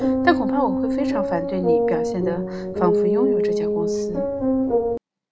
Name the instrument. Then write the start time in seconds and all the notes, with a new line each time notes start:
tuba
0.00 C4
1.10 C#4
1.63 A#3
2.19 F#3
2.74 G#3
4.14 C#4
4.40 C4
4.69 A#3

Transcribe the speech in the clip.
但恐怕我会非常反对你表现得仿佛拥有这家公司。”